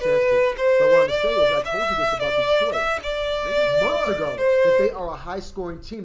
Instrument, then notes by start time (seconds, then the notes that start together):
violin
0.00 B4
0.57 C5
1.08 D5
1.65 E5
2.19 D5
2.72 E5
3.03 D5
4.37 C5